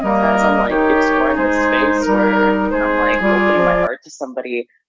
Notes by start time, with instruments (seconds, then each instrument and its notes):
0.00 bassoon G3, clarinet A#3, oboe A#4, flute D#5
0.68 bassoon D#3, clarinet D#4, oboe G4, flute C#5
1.35 bassoon G#3, oboe G#4, flute C5
2.00 oboe A#4, flute A#4
2.06 bassoon G3
2.70 bassoon G#3, oboe G#4, flute C5
3.20 bassoon G3, clarinet F4, flute D5
3.56 bassoon F3